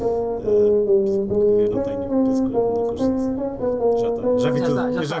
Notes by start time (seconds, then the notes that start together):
0.00 A#3
0.44 G#3
0.85 G3
1.29 G#3
1.73 C#4
2.08 C4
2.53 A#3
2.98 C4
3.37 C#4
3.60 B3
3.79 A#3
4.22 B3